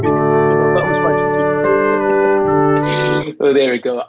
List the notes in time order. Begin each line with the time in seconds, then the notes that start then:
0.00 D3 A3 F#4 D5
0.82 F#3 D4 A4
1.64 G3 C5
1.99 G4 B4
2.44 D3 A4
2.81 F#4 B4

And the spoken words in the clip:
be me. You know, that was my thinking. well, oh, there we go.